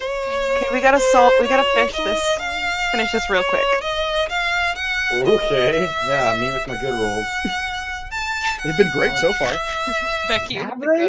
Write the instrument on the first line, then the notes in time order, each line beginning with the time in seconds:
violin
0.00 C#5
0.95 C5
1.43 C#5
1.93 D#5
2.38 F5
3.34 C#5
3.81 D#5
4.29 F5
4.75 F#5
5.25 D#5
5.71 E5
6.68 F#5
8.10 A5
8.58 F#5
9.52 E5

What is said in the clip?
Okay, we gotta salt. We gotta fish this. Finish this real quick. Okay. Yeah, me with my good rolls. They've been great so far. Becky with Have the they?